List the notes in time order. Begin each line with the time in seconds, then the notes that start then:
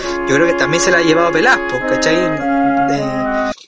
0.00 C#3 F4 G#4 C#5
1.78 C4 D#4 D#5
2.37 C#4 F5
2.95 G#3 C4 D#5
3.24 F#4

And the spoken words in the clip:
yo creo que también se la ha llevado a pelas, pues, ¿cachai?